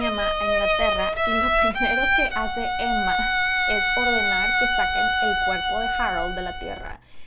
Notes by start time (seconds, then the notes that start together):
0.00 D#5
1.15 E5
1.74 G5
2.30 F#5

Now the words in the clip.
Emma a Inglaterra y lo primero que hace Emma es ordenar que saquen el cuerpo de Harold de la tierra